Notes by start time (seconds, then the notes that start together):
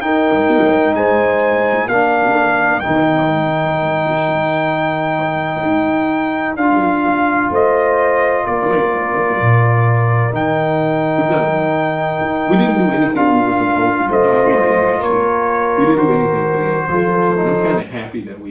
0.00 D#4 A#4 G5
0.94 G#3 C5 G#5
1.88 A#3 D4 A#4 F5
2.79 D#4 G5
2.86 D#3
5.62 D#4
6.55 D4 F4 F5
7.50 A3 C5 D#5
8.44 A#3 A#4 D5
9.40 A#2
10.31 D#3 D#4 G5
12.21 D#4
13.14 D4 F4 F5
14.08 A3 C5 D#5
14.99 A#3 A#4 C#5
15.94 D#3 F#4 C5
16.89 F3 F4 A4
17.36 D#4